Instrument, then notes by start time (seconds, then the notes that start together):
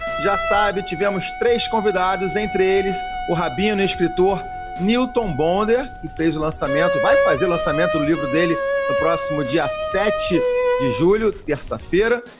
violin
0.00 E5
0.72 F#5
6.66 C#5
7.37 D#5
8.14 C#5
9.61 D#5
10.33 B4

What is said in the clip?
já sabe, tivemos três convidados, entre eles o rabino e escritor Newton Bonder, que fez o lançamento, vai fazer o lançamento do livro dele no próximo dia 7 de julho, terça-feira.